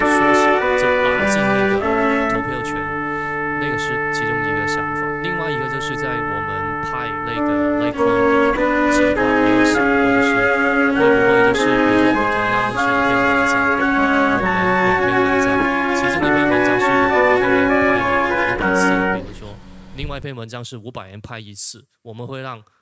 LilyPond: <<
  \new Staff \with { instrumentName = "trumpet" } { \time 4/4 \tempo 4 = 100 d''2. e''4 | fis''1~ | fis''1~ | fis''2.~ fis''16 gis''8.~ |
gis''16 f''2 fis''4 gis''8.~ | gis''4~ gis''16 f''4.~ f''16 fis''4 | a''4 gis''2 fis''8 gis''8 | a''4 gis''2 fis''4 | }
  \new Staff \with { instrumentName = "trumpet" } { \time 4/4 a'4 b'2 a'4~ | a'1~ | a'1~ | a'4~ a'16 cis''4 b'4 gis'8.~ |
gis'2~ gis'16 ais'4 gis'8.~ | gis'16 c''4 cis''2~ cis''8.~ | cis''2. a'8 b'8 | cis''8 d''8 b'8 d''8 cis''8 b'8 ais'4 | }
  \new Staff \with { instrumentName = "cello" } { \time 4/4 fis'2 g'4 cis'4 | d'1~ | d'1~ | d'4~ d'16 cis'4 d'4 dis'8.~ |
dis'16 cis'2. dis'8.~ | dis'16 gis'2~ gis'8. cis'4 | fis'2 f'4 fis'4~ | fis'2 f'4 cis'4 | }
  \new Staff \with { instrumentName = "bassoon" } { \time 4/4 d'4 b4 g4 a4 | d1~ | d1~ | d16 d'4 ais4 b4 c'8.~ |
c'16 cis'2 ais4 c'8.~ | c'16 gis4 cis'2 gis8. | fis4 cis'2 d'4 | cis'8 b8 cis'4 cis4 fis4 | }
>>